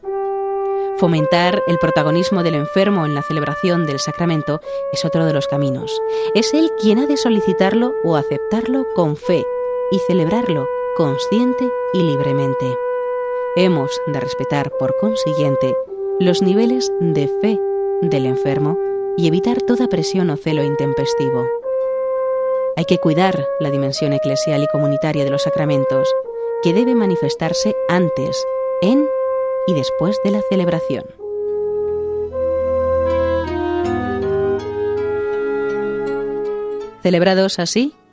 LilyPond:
\new Staff \with { instrumentName = "horn" } { \time 4/4 \tempo 4 = 52 g'4 c''4 d''2 | cis''4 a'2. | b'1~ | b'8. c''4 g'2~ g'16~ |
g'4.~ g'16 ais'4 c''4 cis''16~ | cis''8. dis''4 cis''8 c''8 ais'4 c''16~ | c''2. gis'4 | c''4 f'8 g'8 gis'2 | }